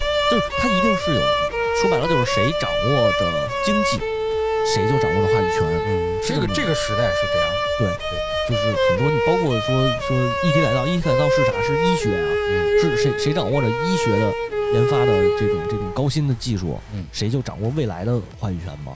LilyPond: \new Staff \with { instrumentName = "violin" } { \time 4/4 \tempo 4 = 120 d''4 cis''4 d''4 ais'4 | b'8 cis''8 d''2 cis''4 | a'1~ | a'4 d''2. |
dis''4 d''8 c''8 ais'4 dis''4 | cis''2 c''4 ais'4 | gis'2. ais'4~ | ais'4 gis'2. | }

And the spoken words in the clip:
就是他一定是有，说白了就是谁掌握着经济，谁就掌握着话语权。嗯，这个这个时代是这样。对对，就是很多你包括说说一体改造，一体改造是啥？是医学啊。嗯，是谁谁掌握着医学的？研发的这种这种高新的技术，嗯，谁就掌握未来的话语权嘛？